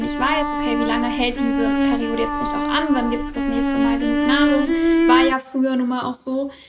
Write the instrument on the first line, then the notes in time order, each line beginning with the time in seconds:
viola
0.00 D4
1.35 C#4
2.00 D4
3.33 C#4
4.00 D4
4.67 E4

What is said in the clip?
nicht weiß, okay, wie lange hält diese Periode jetzt vielleicht auch an, wann gibt es das nächste Mal genug Nahrung. War ja früher nun mal auch so,